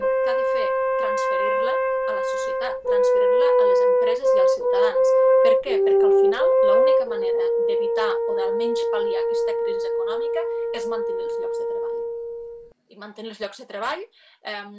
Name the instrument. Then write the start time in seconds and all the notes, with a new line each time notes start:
horn
0.00 C5
2.85 B4
4.22 C5
4.59 B4
4.91 C5
5.66 G4
6.36 C5
7.06 A#4